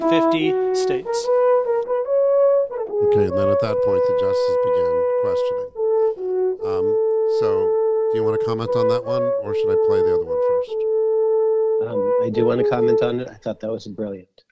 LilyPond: \new Staff \with { instrumentName = "horn" } { \time 4/4 \tempo 4 = 146 e'4 fis'4. ais'8 b'4 | ais'8 b'8 cis''4. b'16 a'16 gis'4 | cis''4 b'2.~ | b'2 a'4 fis'4 |
a'1~ | a'4 b'4 cis''4 a'4~ | a'4 b'4 a'2~ | a'4 b'4 a'8 gis'8 a'4 | }